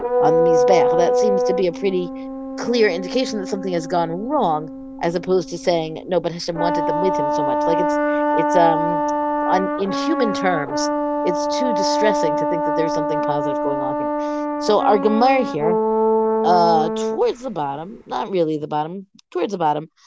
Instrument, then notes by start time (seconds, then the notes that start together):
trombone
0.00 B3
1.63 C4
6.54 D4
9.84 C#4
10.69 D4
14.77 C#4
15.57 A3